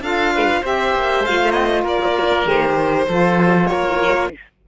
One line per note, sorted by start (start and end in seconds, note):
0.00 0.61 D4
0.00 0.63 F4
0.00 0.34 A4
0.00 0.64 F5
0.35 0.61 B4
0.61 0.94 C4
0.61 1.24 G4
0.61 1.83 C5
0.61 1.25 E5
0.94 1.25 A#3
1.25 1.84 A3
1.25 2.44 F4
1.25 1.51 F5
1.51 1.82 D#5
1.83 2.45 A#3
1.83 3.05 A#4
1.83 2.48 D5
2.44 3.06 D#3
2.44 3.05 G4
2.44 3.66 C5
3.07 3.70 F3
3.07 4.30 F4
3.07 3.69 A4
3.66 4.30 A#3
3.66 4.30 A#4
3.66 4.28 C#5